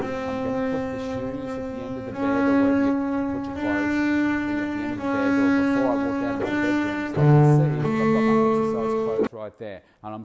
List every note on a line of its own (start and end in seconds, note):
0.00 2.13 C4
2.13 3.56 C#4
3.56 4.98 D4
4.98 6.41 C#4
6.43 7.14 D4
7.16 7.83 D3
7.83 9.26 A3